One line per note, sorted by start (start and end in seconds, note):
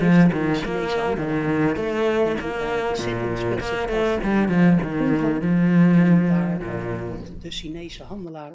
0.00 0.30 F3
0.32 0.62 D#3
0.64 1.17 A#3
1.17 1.76 D#3
1.76 2.36 A3
2.40 2.98 A#3
2.98 3.58 A#2
3.60 3.88 A#3
3.88 4.18 A3
4.23 4.48 G3
4.48 4.78 F3
4.82 5.41 D#3
5.41 6.59 F3
6.59 7.19 A#2